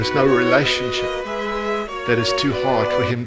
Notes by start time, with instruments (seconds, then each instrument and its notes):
0.00 cello B3, viola D#4, violin F#4 B4
0.27 viola E4, violin C#5
0.60 viola F#4, violin B4 D#5
0.94 cello A#3
1.23 cello G#3, viola G#4, violin E5
1.86 cello A#3, viola F#4, violin C#5
2.51 cello B3, violin B4 D5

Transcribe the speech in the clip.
is no relationship that is too hard for him